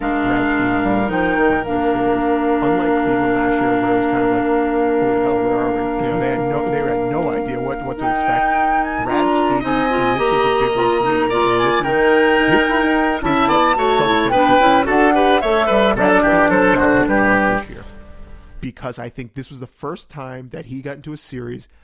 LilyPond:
<<
  \new Staff \with { instrumentName = "flute" } { \time 4/4 \tempo 4 = 109 f''2 g''4 f''4~ | f''1~ | f''1~ | f''2~ f''8 g''4. |
gis''8 ais''4 gis''4 ais''4.~ | ais''4 gis''8 g''2~ g''8 | a''2 g''4 fis''4 | e''4 d''4 c''4 b'4 | }
  \new Staff \with { instrumentName = "oboe" } { \time 4/4 ais'1~ | ais'1~ | ais'1~ | ais'1~ |
ais'4. dis''2~ dis''8~ | dis''8 d''4 ais'2~ ais'8 | e''8 d''8 cis''4 b'4 a'8 b'8 | cis''8 b'8 a'8 g'8 a'8 fis'8 g'4 | }
  \new Staff \with { instrumentName = "clarinet" } { \time 4/4 d'2 dis'4 d'4~ | d'1~ | d'1~ | d'2~ d'8 dis'4.~ |
dis'8 f'4 dis'8 f'8 g'4 f'8 | dis'8 f'4 dis'2~ dis'8 | e'4 fis'8 e'8 d'8 e'8 fis'8 g'8 | a'4 d'2. | }
  \new Staff \with { instrumentName = "bassoon" } { \time 4/4 gis4. g8 f8 dis8 ais4~ | ais1~ | ais1~ | ais2~ ais8 dis'4.~ |
dis'8 d'4 c'4 ais4.~ | ais4. dis4 dis'8 e'16 dis'8. | cis'8 b8 a4 b8 cis'8 d'4 | a8 g8 fis8 e8 fis8 d8 g4 | }
>>